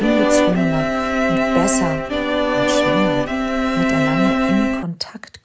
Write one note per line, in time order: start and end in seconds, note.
0.00 0.53 B3
0.00 0.52 D4
0.00 4.83 G4
0.00 0.55 D5
0.54 2.09 C4
0.54 2.12 C4
0.54 2.10 E5
2.09 3.27 B3
2.09 3.26 D4
2.09 3.26 D5
3.26 4.83 C4
3.26 4.82 E5